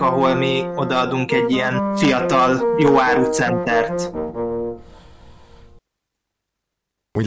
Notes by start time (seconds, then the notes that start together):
0.00 F3
1.28 A#3
1.51 G#3
1.71 G3
2.16 F3
2.58 A#3
3.05 D#3
3.44 F3
3.68 D#3
3.87 F3
4.12 D#2
4.32 A#2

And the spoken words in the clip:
ahol mi odaadunk egy ilyen fiatal, jó áru centert. Úgy